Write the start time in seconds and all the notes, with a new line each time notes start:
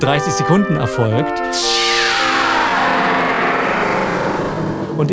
0.00 B3 G4 D5 G5
0.55 C4 D#5
0.81 C5
0.92 A#4
1.08 D4 F4 A4 F5
1.36 C4
1.60 A#3 D5 G5
2.15 C4 E4 C5
2.41 A#4
2.68 F3 C4 A4 F5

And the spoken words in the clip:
30 Sekunden erfolgt. Und